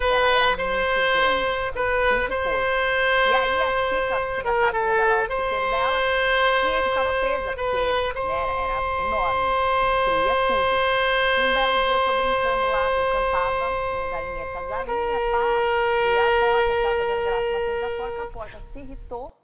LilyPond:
\new Staff \with { instrumentName = "oboe" } { \time 4/4 \tempo 4 = 105 b'4 c''2 b'4 | c''2.~ c''8. ais'16~ | ais'16 a'4 c''2~ c''8.~ | c''4~ c''16 b'4 c''4.~ c''16~ |
c''1~ | c''1~ | c''2 ais'2~ | ais'1 | }